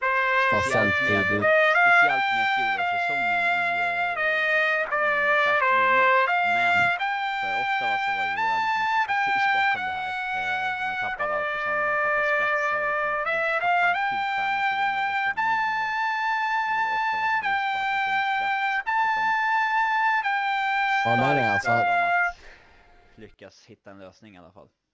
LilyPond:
\new Staff \with { instrumentName = "trumpet" } { \time 4/4 \tempo 4 = 86 c''4 d''4 dis''8 f''8 g''4 | f''2 dis''4 d''4 | c''4 f''4 g''2 | a''4 g''4 fis''2 |
d''2. e''8 f''8 | g''2 a''2~ | a''4 g''2 a''4~ | a''4 g''2 f''4 | }